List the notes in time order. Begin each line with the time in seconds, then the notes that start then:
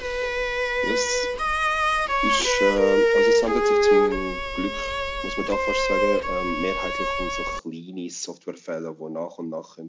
0.00 B4
1.38 D#5
2.07 C#5
2.44 B4
2.77 A#4
3.47 G#4
4.11 C#5
5.51 C5
6.22 C#5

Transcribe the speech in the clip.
Yes ist, äh, also es handelt sich zum Glück, muss man da fast sagen, äh, mehrheitlich um so kleine Softwarefehler, die nach und nach